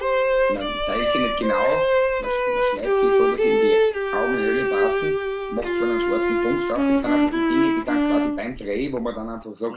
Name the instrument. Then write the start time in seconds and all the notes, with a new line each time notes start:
violin
0.00 C5
0.60 D5
1.41 C5
2.23 B4
2.84 G4
3.38 A4
3.93 G4
5.63 F4
6.74 C#4
7.05 D4
7.32 E4
7.85 D4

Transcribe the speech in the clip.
man teilt sie nicht genau, man, man schneidet sie so, dass sie in die Augenhöhle passen, macht von einem schwarzen Punkt auf. Das sind einfach die Dinge, die dann quasi beim Dreh, wo man dann einfach sagt,